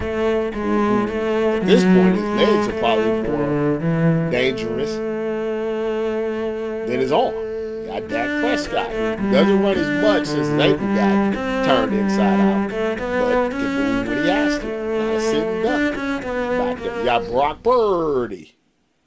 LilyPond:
\new Staff \with { instrumentName = "cello" } { \time 4/4 \tempo 4 = 111 a4 gis4 a4 fis4 | gis4 a4 d4 e4 | a1~ | a2. d'4 |
ais8 a8 g4 d'4 d4 | g4 c'4 g4. a8 | b4 cis'4 d'4 a4~ | a4 d'8 cis'8 b4 ais4 | }